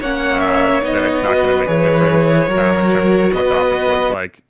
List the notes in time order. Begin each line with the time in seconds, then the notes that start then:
0.00 A#3 C#4 C#5 F#5
0.39 E5
0.81 B3 D#4 D#5
1.24 F#4 B4
1.66 E3 G#4 C#5
2.47 F#3 F#4 A#4
3.32 B3 B4 D#5